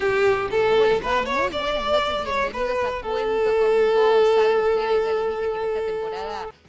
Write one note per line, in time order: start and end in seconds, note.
0.00 0.49 G4
0.50 1.00 A4
1.02 1.25 B4
1.25 1.50 C#5
1.52 2.25 D5
2.25 2.50 C#5
2.52 3.02 B4
3.02 6.51 A4